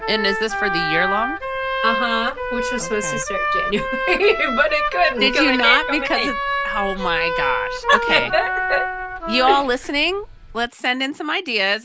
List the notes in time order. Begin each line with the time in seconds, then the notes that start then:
0.00 A4
0.49 G4
1.40 C5
2.36 B4
2.81 C5
3.25 D5
3.76 C5
4.21 E5
4.68 D5
4.91 C5
5.16 B4
6.05 C#5
6.98 B4
7.82 A#4
8.27 F#4
9.20 E4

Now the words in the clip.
and is this for the year long uh huh, which was supposed to start January, but it couldn't. Did you can't Because it, oh my gosh. Okay. you all listening? Let's send in some ideas.